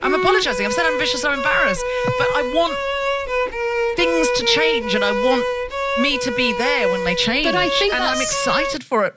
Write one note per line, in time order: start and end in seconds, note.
0.02 0.44 F#4
0.44 1.31 B4
1.34 1.76 C#5
1.76 2.63 B4
2.66 3.26 C#5
3.26 3.48 B4
3.51 3.95 A#4
3.96 4.40 B4
4.40 4.80 A#4
4.80 5.68 B4
5.70 6.10 C#5
6.10 7.41 B4
7.43 7.87 C#5
7.87 8.31 D#5
8.31 8.74 C#5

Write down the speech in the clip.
I'm apologizing. I've said I'm ambitious, I'm embarrassed. But I want things to change and I want me to be there when they change. But I think and I'm excited for it.